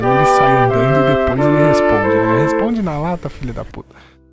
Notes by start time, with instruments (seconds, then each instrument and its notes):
0.00 bassoon B3, clarinet G4, oboe D5, flute G5
0.69 bassoon C4, oboe C5, flute E5
1.36 bassoon D4, clarinet F4, oboe A4, flute D5
2.00 bassoon A3, clarinet E4, flute C5